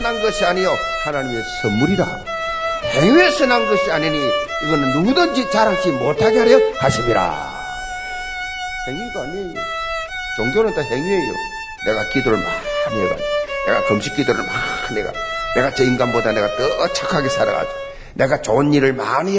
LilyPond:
\new Staff \with { instrumentName = "violin" } { \time 4/4 \tempo 4 = 107 dis''4 e''4 fis''2 | e''4 d''4 cis''4 d''4 | e''4 cis''2 a'4 | e''4 fis''2.~ |
fis''4 e''4 fis''4 a''4~ | a''4 fis''4 e''8 d''8 cis''8 d''8 | cis''4 fis''2 e''4 | fis''8 e''8 dis''4 cis''2 | }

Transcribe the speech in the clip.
난 것이 아니요 하나님의 선물이라. 행위에서 난 것이 아니니 이거는 누구든지 자랑치 못하게 하려 하심이라. 행위가 아니에요. 종교는 다 행위예요. 내가 기도를 많이 해가지고, 내가 금식 기도를 많이 해가, 내가 저 인간보다 내가 더 착하게 살아가지고, 내가 좋은 일을 많이